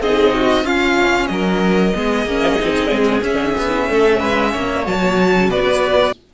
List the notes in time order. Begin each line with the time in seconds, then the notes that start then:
0.00 C4 D#4 G#4 D#5
0.34 F#4
0.63 C#4 F4 F5
1.27 F#3 A#4 D#5
1.94 G#3 B3 G#4
2.25 A#3 C#4
2.59 C4 D#4
2.89 G#3 C4
3.21 C#4 E5
3.58 B3
3.89 A3 A4
4.18 G#3 B4
4.51 A#3 C#5
4.86 F#3 F#4 A5
5.49 B3 B4 D5